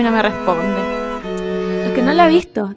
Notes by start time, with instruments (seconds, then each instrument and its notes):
0.00 cello G#3, viola B3, violin B4 E5
1.22 cello F#3, viola F#4, violin A4 D#5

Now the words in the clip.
y no me responde. Es que no la ha visto.